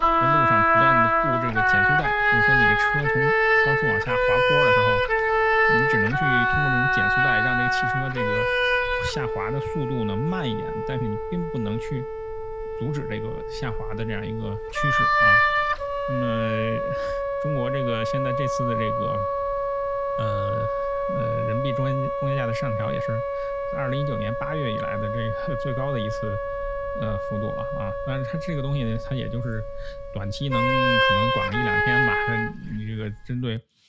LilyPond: \new Staff \with { instrumentName = "oboe" } { \time 4/4 \tempo 4 = 59 e'4. fis'8 gis'4 a'4 | b'4 a'4 fis'2 | b'4 a'2.~ | a'2~ a'8 d''4 cis''8~ |
cis''1~ | cis''1~ | cis''1~ | cis''2 c''4 gis'4 | }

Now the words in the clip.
在路上不断的布这个减速带，就是说那个车从高处往下滑坡的时候。你只能去通过这种减速带，让这个汽车这个下滑的速度呢慢一点，但是你并不能去阻止这个下滑的这样一个趋势啊。那么中国这个现在这次的这个呃呃人民币中间中间价的上调，也是在二零一九年八月以来的这个最高的一次。呃，幅度了啊，但是它这个东西呢，它也就是短期能可能管个一两天吧。那你这个针对，